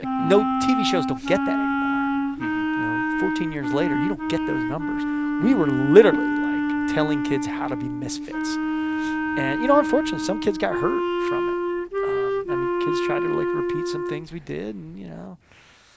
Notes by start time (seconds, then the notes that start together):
0.00 C4
1.22 C#4
2.37 D#4
3.59 D4
4.15 D#4
4.76 D4
8.29 D#4
10.67 F4
11.91 G4
12.45 F4